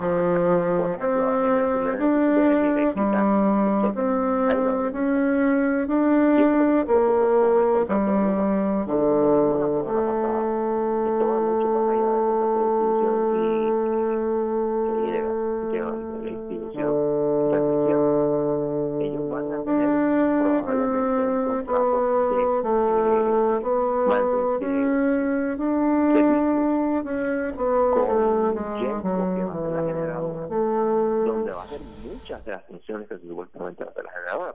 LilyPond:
\new Staff \with { instrumentName = "bassoon" } { \time 4/4 \tempo 4 = 61 f4 c'4 d'4 g4 | c'4 cis'4 d'4 ais4 | g4 d4 a2~ | a1~ |
a4 d2. | d'4 c'4 b4 a4 | b4 cis'4 d'4. cis'8 | b8 a8 gis8 fis8 e4 a4 | }